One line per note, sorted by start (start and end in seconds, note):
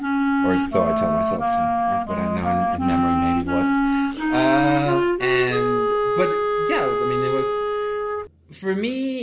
0.00 0.69 C#4
0.70 1.38 A3
1.38 2.05 A#3
2.05 2.39 G#3
2.43 2.77 A#3
2.77 3.44 C4
3.44 4.13 C#4
4.17 4.84 D#4
4.84 5.18 F4
5.18 5.49 F#4
5.49 8.25 G#4